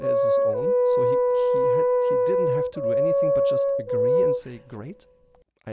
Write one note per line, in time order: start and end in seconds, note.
0.00 0.53 C#5
0.53 2.73 B4
2.74 3.84 C#5
3.87 4.42 B4